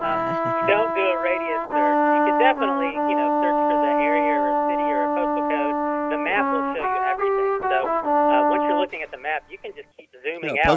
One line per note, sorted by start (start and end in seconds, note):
0.00 1.69 E4
1.71 2.55 D4
2.55 2.93 C#4
2.93 6.31 D4
6.35 6.77 C#4
6.82 7.18 F#4
7.18 7.60 G4
7.62 7.83 F#4
7.85 8.04 E4
8.04 8.88 D4